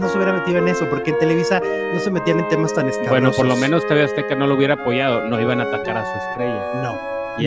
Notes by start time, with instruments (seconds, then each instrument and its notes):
0.00 tuba A#3, trombone C#4, horn F4, trumpet A#4
0.53 tuba A3, trombone C4, trumpet C5
1.03 tuba A#3, trombone A#3, trumpet C#5
1.57 tuba G3, horn D#4, trumpet D#5
2.11 tuba G#3, trombone D#4, horn G#4, trumpet C5
2.65 horn C5, trumpet D#5
3.75 trombone G#4
4.77 tuba C#4, horn C#5, trumpet F5
5.32 tuba A3, trombone C#4, trumpet F#5
5.55 tuba G#3
5.82 tuba F#3, trombone F#4, trumpet A5
6.37 tuba B3, horn D5, trumpet G#5
6.88 tuba C#4, trombone E4, horn C#5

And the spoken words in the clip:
no se hubiera metido en eso, porque en Televisa no se metían en temas tan escabrosos. Bueno, por lo menos TV Azteca no lo hubiera apoyado, no iban a atacar a su estrella. No. Y